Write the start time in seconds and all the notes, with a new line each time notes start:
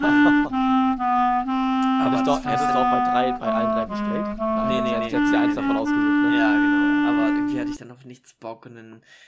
0.00 D4
0.49 C4
0.97 B3
1.45 C4
2.42 B3
3.41 A3
3.87 G#3
4.37 A3
5.10 D4
5.56 C#4
5.82 D4